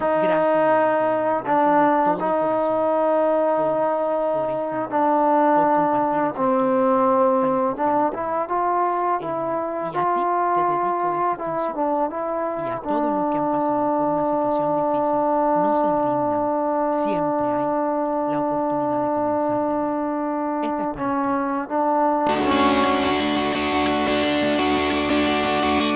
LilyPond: \new Staff \with { instrumentName = "trombone" } { \time 4/4 \tempo 4 = 83 dis'2 d'4 dis'4~ | dis'2~ dis'8. d'4~ d'16~ | d'8. c'2 d'8 e'8 f'16~ | f'8. e'4 f'2 e'16~ |
e'16 d'8 e'4 d'2~ d'16~ | d'1~ | d'1~ | d'4 cis'4 d'4 cis'4 | }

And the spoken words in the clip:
gracias, Ibelis, de verdad, gracias de todo corazón por, por, esa, por compartir esa historia tan, tan especial y tan única. Eh, y a ti te dedico esta canción y a todos los que han pasado por una situación difícil, no se rindan. Siempre hay la oportunidad de comenzar de nuevo. Esta es para ustedes.